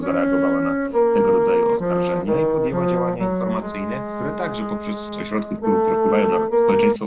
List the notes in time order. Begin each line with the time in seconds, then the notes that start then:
0.00 C#4
0.92 A#3
1.79 F3
2.26 D#3
2.71 F3
3.18 F#3
3.60 G#3
5.61 A3
6.50 A#3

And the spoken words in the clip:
zareagowała na tego rodzaju oskarżenia i podjęła działania informacyjne, które także poprzez ośrodki wpływu, które wpływają na społeczeństwo